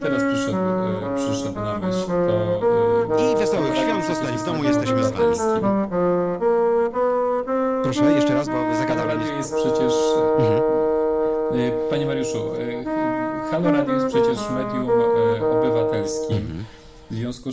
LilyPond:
\new Staff \with { instrumentName = "bassoon" } { \time 4/4 \tempo 4 = 117 cis'4 fis4 cis4 gis8 fis8 | f4 ais4 dis4 dis'4~ | dis'4 d'8 c'8 ais8 a8 g8 f8~ | f8 ais4 b4 c'4 d'8~ |
d'8 dis'2 dis4.~ | dis1~ | dis4 dis'4. d'8 c'8 ais8 | gis4 ais4 dis2 | }